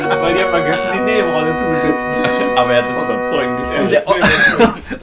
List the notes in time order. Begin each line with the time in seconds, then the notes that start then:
0.00 A#3 F#4 C#5 F#5
0.95 B3 B4 D#5